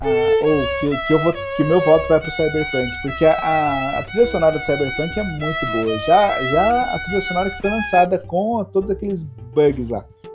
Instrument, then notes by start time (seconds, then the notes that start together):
violin
0.03 A4
0.44 C#5
0.90 E5
1.34 C#5
2.21 F#5
3.07 E5
4.07 F#5
5.40 E5
5.87 D#5
6.28 E5
6.73 F#5
7.63 G#5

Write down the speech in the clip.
ou que, que eu vou que meu voto vai pro Cyberpunk, porque a, a, a, trilha sonora do Cyberpunk é muito boa. Já, já a trilha sonora que foi lançada com todos aqueles bugs lá.